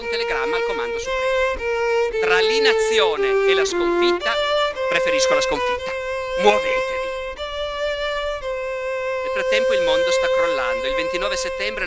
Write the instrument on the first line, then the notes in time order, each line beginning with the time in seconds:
violin
0.00 A#4
1.04 C5
1.58 A#4
2.11 A4
3.16 G4
3.71 F4
4.20 D5
4.75 C5
5.54 B4
5.78 C5
7.37 D5
8.41 C5